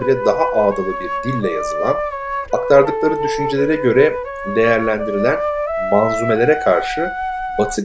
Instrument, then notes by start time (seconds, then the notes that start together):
flute
0.00 B4
0.70 C#5
1.41 D5
2.10 C#5
2.49 B4
2.83 A4
3.56 B4
4.24 C#5
4.98 D5
5.66 E5
6.35 F#5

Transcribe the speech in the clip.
bile daha ağdalı bir dille yazılan, aktardıkları düşüncelere göre değerlendirilen manzumelere karşı batı